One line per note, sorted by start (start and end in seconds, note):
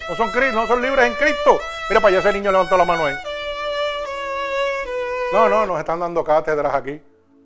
0.00 0.80 E5
0.80 1.59 D5
1.59 2.40 E5
2.43 3.24 F#5
3.24 4.05 D5
4.05 4.85 C#5
4.85 5.66 B4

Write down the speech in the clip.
¿No son, no son libres en Cristo? Mira para allá ese niño levantó la mano ahí. No, no, nos están dando cátedras aquí.